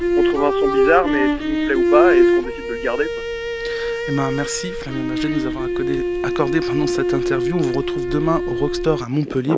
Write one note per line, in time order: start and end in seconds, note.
0.00 0.35 F4
0.35 1.03 G4
1.03 1.38 D4
1.40 1.73 D#4
1.73 2.43 F4
2.43 4.87 A#4
4.89 5.58 D#4
5.58 9.04 F4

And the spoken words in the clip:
on trouve un son bizarre, mais est-ce qu'il nous plaît ou pas, et est-ce qu'on décide de le garder quoi. Eh ben, merci Flavien Berger de nous avoir accordé, accordé cette interview. On vous retrouve demain au Rockstore à Montpellier.